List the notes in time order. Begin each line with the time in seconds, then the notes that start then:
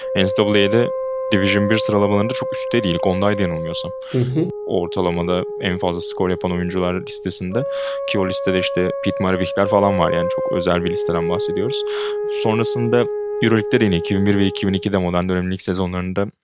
0.00 C5
4.29 G#4
7.50 C#5
9.62 C5
10.69 G#4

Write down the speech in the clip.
NCAA'de Division 1 sıralamalarında çok üstte değil. Ondaydı yanılmıyorsam. Hı hı. Ortalamada en fazla skor yapan oyuncular listesinde. Ki o listede işte Pete Maravic'ler falan var. Yani çok özel bir listeden bahsediyoruz. Sonrasında Euroleague'de de yine 2001 ve 2002'de modern dönemin ilk sezonlarında